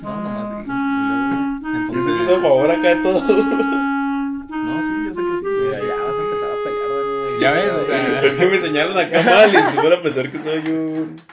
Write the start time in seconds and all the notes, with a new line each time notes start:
0.00 G#3
0.65 C#4
1.60 D#4
1.90 F4
2.53 D#4
3.16 C#4
4.49 D#4
5.13 F4
5.41 G4
5.77 G#4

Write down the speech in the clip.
No, nomás digo. Y luego, güey. Yo Entonces... siempre estoy a favor acá de todo. No, sí, yo sé que sí. Yo Mira, sé que ya sí. vas a empezar a pelear, Daniel. Ya ves, o sea... Es que me señalan acá mal y van a pensar que soy un.